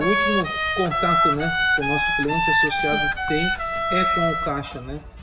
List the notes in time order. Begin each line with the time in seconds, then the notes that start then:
0.00 C#5
0.44 D#5
0.90 E5
1.39 F#5
1.80 G#5
2.28 A5
2.70 G5
3.16 F#5
3.58 E5